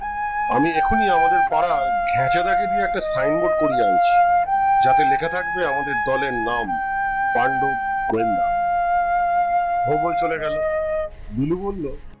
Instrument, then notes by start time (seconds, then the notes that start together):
flute
0.00 G#5
0.74 G5
1.49 F5
2.98 D#5
3.70 F5
4.45 G5
5.18 G#5
6.66 G5
8.16 F5
10.36 D#5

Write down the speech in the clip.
আমি এখনই আমাদের পাড়ার ঘ্যাঁচাদাকে দিয়ে একটা সাইনবোর্ড করিয়ে আনছি, যাতে লেখা থাকবে আমাদের দলের নাম পাণ্ডব গোয়েন্দা। ভম্বল চলে গেল। বিলু বলল,